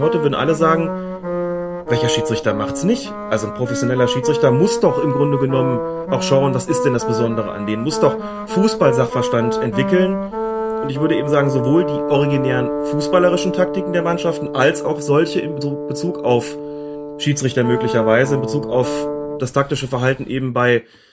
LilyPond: \new Staff \with { instrumentName = "bassoon" } { \time 4/4 \tempo 4 = 99 ais8 gis8 fis4 f4 dis4 | cis4 gis4 cis'8 b8 ais4 | b4 e4 fis4 b8 a8 | gis4 a8 gis8 a8 ais8 b8 a8 |
g4 a4 d2~ | d1~ | d1~ | d4 a4 a,4 d4 | }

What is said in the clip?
Heute würden alle sagen, welcher Schiedsrichter macht's nicht? Also ein professioneller Schiedsrichter muss doch im Grunde genommen auch schauen, was ist denn das Besondere an denen, muss doch Fußballsachverstand entwickeln. Und ich würde eben sagen, sowohl die originären fußballerischen Taktiken der Mannschaften als auch solche in Bezug- auf Schiedsrichter möglicherweise, in Bezug auf das taktische Verhalten eben bei